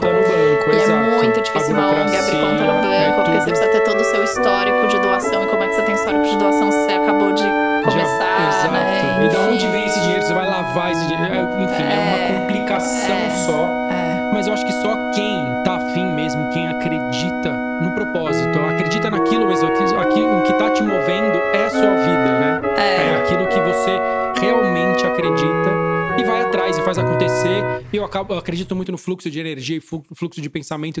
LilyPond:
<<
  \new Staff \with { instrumentName = "trumpet" } { \time 4/4 \tempo 4 = 69 e''2 fis''4 g''8 fis''8 | e''4 d''4 e''4 fis''4~ | fis''8 g''8 a''4 gis''8. fis''4~ fis''16 | gis''4 fis''2.~ |
fis''1~ | fis''4 e''4 cis''4 fis''4 | e''4 fis''4 e''2 | dis''4 cis''2 b'4 | }
  \new Staff \with { instrumentName = "horn" } { \time 4/4 cis''2 d''2 | cis''4 b'4 a'2~ | a'2 cis''4 b'4~ | b'1~ |
b'1~ | b'2 ais'4 c''4 | cis''4 dis''4 cis''2 | b'2 ais'4 fis'4 | }
  \new Staff \with { instrumentName = "trombone" } { \time 4/4 a'2. d'4 | a'8 g'8 fis'4 e'4 d'4~ | d'4 e'2 dis'4 | e'4 dis'2.~ |
dis'1~ | dis'4 gis'4 fis'2 | gis'4 a'4 gis'4 fis'4~ | fis'4 gis'4 fis'8 e'8 dis'4 | }
  \new Staff \with { instrumentName = "tuba" } { \time 4/4 a2 d'8 cis'8 b4 | a4 b4 cis'4 d'4~ | d'4 cis'4 b8 a4 gis8 | fis8 e8 b2.~ |
b1~ | b4 e4 e'4 dis'4 | cis'4 c'4 cis'8 b8 ais4 | b4 e4 fis4 b,4 | }
>>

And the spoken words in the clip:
conta no banco, e exato. é muito difícil uma ONG abrir conta no banco, é porque você tudo- precisa ter todo o seu histórico de doação. E como é que você tem histórico de doação se você acabou de começar, Exato. né? E da onde vem esse dinheiro? Você vai lavar esse dinheiro? É, Enfim, é, uma complicação é, só. é. Mas eu acho que só quem tá afim mesmo, quem acredita no propósito, acredita naquilo mesmo, aqui, o que tá te movendo é a sua vida, né? É. aquilo que você realmente acredita. E vai atrás e faz acontecer. E eu, acabo, eu acredito muito no fluxo de energia e flu- fluxo de pensamento,